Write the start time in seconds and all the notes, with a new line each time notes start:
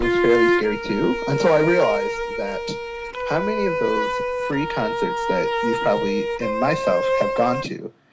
0.02 F4
0.62 A#4
3.12 B4
4.52 A#4
6.40 C5